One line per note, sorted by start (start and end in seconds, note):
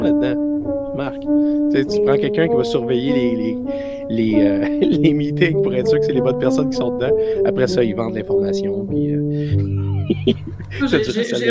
0.00 0.61 D4
0.64 1.25 C#4
1.25 1.86 D4
1.87 2.46 G#3
2.46 3.06 A#3
3.06 3.64 B3
3.64 4.25 C#4
4.32 4.91 D4
4.91 5.52 D3
5.52 5.82 G3
5.83 6.13 A3
6.15 6.44 B3
6.44 6.73 C4
6.73 7.04 B3
7.06 7.35 A3
7.35 7.66 G3
7.67 8.27 F#3
8.27 8.88 G3
8.89 9.49 D3
9.49 10.10 G2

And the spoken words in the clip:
euh, là-dedans. Marc. Tu, tu prends quelqu'un qui va surveiller les, les, les, euh, les, meetings pour être sûr que c'est les bonnes personnes qui sont dedans. Après ça, ils vendent l'information. Puis, euh, J'ai